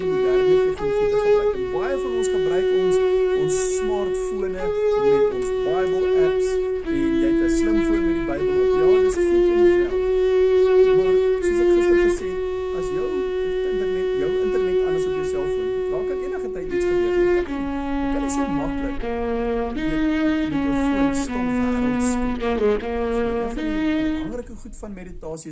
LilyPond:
\new Staff \with { instrumentName = "viola" } { \time 4/4 \tempo 4 = 79 fis'4 gis'4 fis'2~ | fis'2 gis'4 fis'4~ | fis'4 e'2 fis'4 | f'4 fis'2 f'4 |
fis'1~ | fis'2 f'4 cis'4~ | cis'4 ais4 dis'4 cis'4 | b4. ais16 gis16 ais4 dis'4 | }